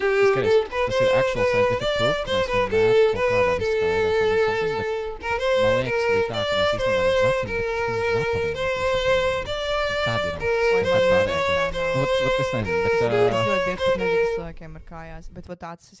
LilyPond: \new Staff \with { instrumentName = "violin" } { \time 4/4 \tempo 4 = 133 g'4 a'8 b'8 c''4 b'4 | d''4 c''8 b'8 a'4 b'4 | a'2.~ a'8 ais'8 | c''4 ais'4 d''4 c''4~ |
c''8 ais'2~ ais'8 c''4~ | c''4 d''2 ais'4 | c''4 cis''4 c''2 | ais'4 gis'8 cis''4 c''8 ais'4 | }